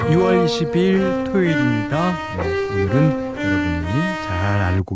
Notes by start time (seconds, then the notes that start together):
0.00 A#3
0.96 C4
1.44 D4
1.90 D#4
2.41 G4
2.87 C4
3.36 D4
3.83 D#4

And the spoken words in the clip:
6월 20일 토요일입니다. 네, 오늘은 여러분이 잘 알고